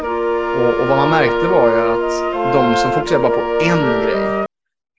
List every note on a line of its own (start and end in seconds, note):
0.00 2.32 A#3
0.00 3.80 F4
0.00 2.31 A#4
0.00 1.98 D5
1.99 2.33 D#5
2.31 3.05 A3
2.31 3.03 C5
2.31 3.04 F5
3.04 3.78 A#3
3.04 4.46 A#4
3.04 4.11 D5
3.78 4.12 A3
3.78 4.46 G4
4.11 4.46 G3
4.11 4.46 D#5